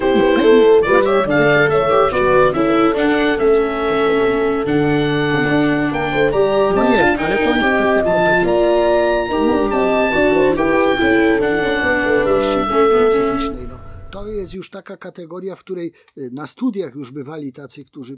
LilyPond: <<
  \new Staff \with { instrumentName = "oboe" } { \time 4/4 \tempo 4 = 142 c''2 d''8 e''8 f''4 | e''4 d''4 e''4 fis''4 | e''2. fis''4~ | fis''2 g''4 ais''4 |
a''4 g''2 a''4 | ais''2. a''4~ | a''4 g''2 fis''4~ | fis''4 e''2. | }
  \new Staff \with { instrumentName = "horn" } { \time 4/4 g'4 a'4 b'8 cis''8 d''4 | cis''4 b'4 a'2~ | a'1~ | a'2 ais'8 c''8 d''4 |
dis''8 f''8 ais'4 dis''2 | d''2 ais'4 dis''4 | d''8 c''8 b'4 a'2 | b'2 a'2 | }
  \new Staff \with { instrumentName = "viola" } { \time 4/4 e'2 f'8 g'8 a'4~ | a'8 g'8 fis'4 e'4 d'4 | cis'2. d'4~ | d'2. g'4~ |
g'8 f'8 dis'4 g'4 f'4~ | f'2 g'2 | fis'4 g'4 e'4 d'4~ | d'2 cis'8 b8 cis'4 | }
  \new Staff \with { instrumentName = "tuba" } { \time 4/4 c'8 b8 a4 g4 d4 | a4 b4 cis'4 d'4 | a2. d4~ | d4 d'4 ais8 a8 g4 |
c'8 d'8 dis'8 d'16 dis'16 c'4 f4 | ais2 dis'8 d'8 c'4 | d'4 e'4 cis'4 d'8 cis'8 | b8 a8 g4 a2 | }
>>